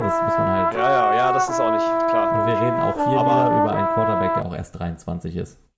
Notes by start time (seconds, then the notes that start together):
0.00 E4
0.75 F#4
1.48 E4
2.96 D4
3.72 E4